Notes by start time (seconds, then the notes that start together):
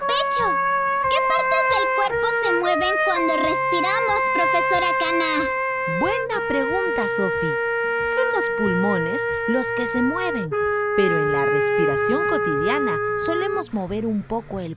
0.00 C#5
1.03 C5
2.10 A#4
2.63 D#5
3.15 C5
6.31 A#4
10.51 G#4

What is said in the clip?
pecho. ¿Qué partes del cuerpo se mueven cuando respiramos, profesora Cana? Buena pregunta, Sophie. Son los pulmones los que se mueven, pero en la respiración cotidiana solemos mover un poco el